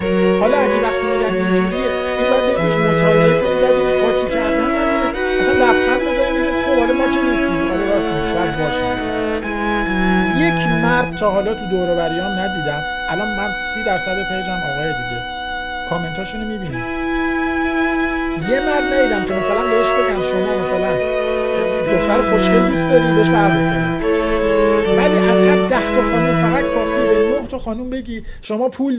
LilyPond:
<<
  \new Staff \with { instrumentName = "violin" } { \time 4/4 \tempo 4 = 70 cis''2 dis''4 e''4 | dis''4 e''4 fis''4 gis''4~ | gis''4 fis''2 gis''4~ | gis''4 fis''2.~ |
fis''2.~ fis''8 gis''8~ | gis''4. fis''4 e''4 dis''8~ | dis''4. e''4 g''4. | cis''4 d''4 e''4 cis''4 | }
  \new Staff \with { instrumentName = "violin" } { \time 4/4 ais'8 b'8 cis''4. b'4.~ | b'4. ais'8 b'2 | cis''2 b'2~ | b'1~ |
b'1~ | b'2~ b'8 cis''4 b'8~ | b'1 | a'2 b'4. a'8 | }
  \new Staff \with { instrumentName = "viola" } { \time 4/4 fis'2. gis'4 | fis'4 e'4 fis'4 e'4~ | e'2 dis'4 e'4~ | e'4 dis'2.~ |
dis'2.~ dis'8 e'8~ | e'4. fis'2~ fis'8~ | fis'4. e'2~ e'8~ | e'4 fis'4 e'2 | }
  \new Staff \with { instrumentName = "cello" } { \time 4/4 fis8 gis8 ais8 fis8 b4 e4 | b4 cis'4 dis'4 e'4 | cis'4 a4 b8 a8 gis8 fis8 | e4 b2.~ |
b2.~ b8 e'8~ | e'4. dis'4 ais4 b8~ | b8 a4 gis8 fis8 e4. | a8 gis8 fis4 gis8 e8 a4 | }
>>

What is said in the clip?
حالا اگه وقتی میگن اینجوریه اینو باید برین روش مطالعه کنید بعد ببینید قاطی کردن نداره. اصلا لبخند بزنید بگین خب حالا ما که نیستیم. آره راست میگی. شاید باشه اینجوری. یک مرد تا حالا تو دور بریام ندیدم. الان من سی درصد پیجم آقای دیگه. کامنتاشونو می‌بینین. یه مرد ندیدم که مثلا بهش بگن شما مثلا دختر خوشگل دوست داری بهش بر بخوره. ولی از هر ده تا خانوم فقط کافیه به نه تا خانوم بگی شما پول